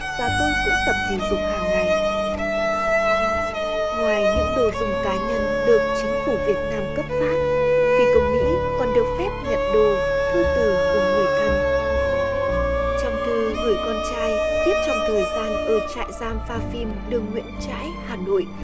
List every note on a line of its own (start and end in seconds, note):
0.00 1.18 F#5
1.19 2.36 D#5
2.38 3.53 E5
3.53 4.71 D#5
4.73 7.08 C#5
7.09 9.43 B4
9.43 13.53 C#5
13.53 15.89 D#5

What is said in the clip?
và tôi cũng tập thể dục hàng ngày. Ngoài những đồ dùng cá nhân được chính phủ Việt Nam cấp phát, phi công Mỹ còn được phép nhận đồ, thư từ của người thân. Trong thư gửi con trai viết trong thời gian ở trại giam pha phim đường Nguyễn Trãi, Hà Nội